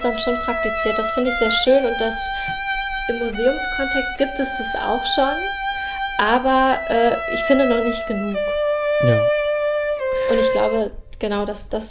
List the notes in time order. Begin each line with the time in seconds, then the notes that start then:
0.00 E5
1.24 F5
1.65 G5
3.34 F#5
4.18 G5
6.70 E5
8.33 D5
9.99 C5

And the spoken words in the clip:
dann schon praktiziert. Das finde ich sehr schön und das im Museumskontext gibt es das auch schon, aber äh, ich finde noch nicht genug. Ja. Und ich glaube, genau, das, das